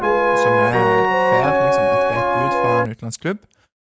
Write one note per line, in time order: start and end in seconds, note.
0.00 0.72 G#3
0.00 0.71 F4
0.00 0.72 B4
0.00 0.73 G#5
0.72 1.43 F#3
0.72 2.15 F#4
0.72 1.07 A#4
0.72 1.42 A#5
1.10 1.43 C5
1.42 2.86 C#4
1.42 2.50 C#5
1.42 2.85 G#5
2.15 2.86 F4
2.51 2.86 B4